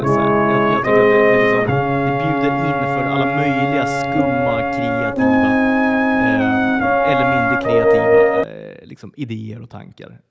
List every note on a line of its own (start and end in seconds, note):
0.00 0.83 C#3
0.00 0.82 G#3
0.00 0.82 E4
0.00 0.83 C#5
0.82 1.67 G#3
0.82 1.64 C4
0.82 7.60 G#4
0.82 1.65 D#5
1.67 4.14 C#3
1.67 5.16 C#4
1.67 5.16 F5
4.16 5.15 C#4
5.15 6.79 C4
5.15 6.80 D#4
5.15 6.39 G#5
6.39 6.80 F#5
6.80 7.62 C#4
6.80 8.43 C#4
6.80 7.62 F5
7.62 8.43 A#3
7.62 8.43 A#4
7.62 8.43 D#5